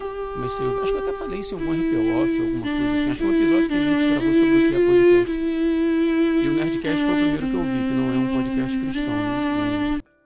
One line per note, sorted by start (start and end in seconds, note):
0.00 1.57 G4
1.59 2.63 E4
2.63 3.16 D4
3.20 3.69 E4
3.69 4.20 D4
4.20 4.72 E4
4.72 5.25 F4
5.25 6.83 E4
6.84 7.37 D4
7.39 8.94 C4
8.94 10.00 D4